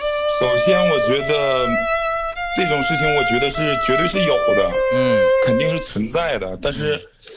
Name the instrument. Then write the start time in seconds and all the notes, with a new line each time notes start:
violin
0.00 D5
1.18 E5
2.35 F5
3.53 E5
4.13 D5
4.71 C5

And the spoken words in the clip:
首先我觉得这种事情，我觉得是绝对是有的，嗯，肯定是存在的。但是，